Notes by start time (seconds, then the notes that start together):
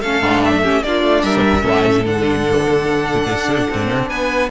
0.00 A3 C#4 A4 F5
0.22 D4
0.44 E5
0.62 C#4 G4
0.82 A#3 D4 F4 D5
1.02 A3
1.22 G3 A#4 E5
1.61 A3 C#4 A4
2.05 D3 D4 F#5
3.27 D4
3.70 C4
4.08 B3 B4 G#5